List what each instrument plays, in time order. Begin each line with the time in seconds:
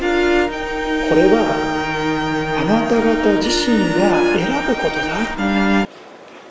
0.00 cello D4, viola F4, violin A#4 F5
0.48 cello D#4, viola D#4, violin G5
1.48 cello D#3
2.95 cello D#4
3.43 cello D4, viola F4, violin A#5
3.66 viola D#4
3.92 viola F4
4.13 violin G#5
4.37 viola D#4, cello D#4, violin G5
5.37 cello G3, viola D4, violin F5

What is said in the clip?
これはあなた方自身が選ぶことだ。